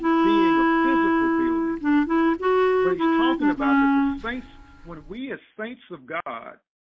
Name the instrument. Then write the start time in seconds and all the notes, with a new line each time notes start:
clarinet
0.00 E4
1.80 D4
2.06 E4
2.39 F#4
2.96 E4
3.38 D4
3.57 C#4